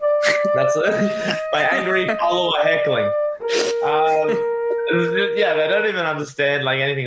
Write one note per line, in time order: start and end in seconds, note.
0.00 0.83 D5
0.83 2.52 D#5
2.55 3.39 D5
3.40 5.93 A#4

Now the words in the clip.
That's my angry follower heckling. Um, yeah, they don't even understand like anything.